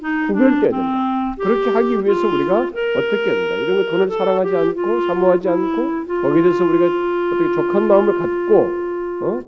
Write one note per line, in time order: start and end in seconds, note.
0.00 0.32 D#4
0.32 0.66 D4
0.68 1.35 C4
1.36 2.04 G4
2.04 2.72 F4
2.73 4.07 A#4
4.07 4.41 A4
4.41 4.74 G4
4.74 5.41 F4
5.41 6.06 E4
6.06 9.43 F4